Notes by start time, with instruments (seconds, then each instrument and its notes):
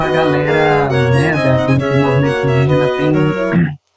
0.00 bassoon B3, horn F#4, clarinet B4, violin D#5
0.44 bassoon A#3, horn G#4, violin F5
0.69 bassoon G#3
0.87 bassoon A#3, horn F#4, clarinet C#5, violin F#5
1.12 horn F4, violin A#5
1.32 bassoon C4, horn D#4, clarinet D#5, violin G#5
1.58 violin F#5
1.67 violin G#5
1.77 bassoon C#4, horn G#4, clarinet C#5, violin E5
2.02 bassoon B3
2.21 bassoon A#3, horn F#4, violin F#5
2.47 violin E5
2.67 bassoon B3, clarinet B4, violin D#5
3.12 bassoon F#3, clarinet A#4, violin C#5
3.35 horn E4